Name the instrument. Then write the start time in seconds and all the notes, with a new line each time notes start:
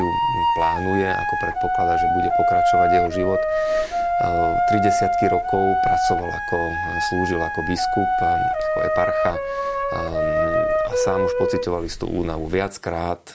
flute
0.00 A#5
0.75 G#5
1.53 F#5
2.30 F5
3.08 D#5
3.90 F5
5.43 F#5
6.21 G#5
7.76 F#5
8.53 D#5
9.32 C#5
10.11 D#5
10.89 B4